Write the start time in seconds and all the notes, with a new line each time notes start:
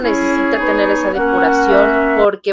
0.00 C#4 E4 G#4 C#5
0.55 B3 D#4
1.14 A#3 C#4 F#4 F#5
1.70 E5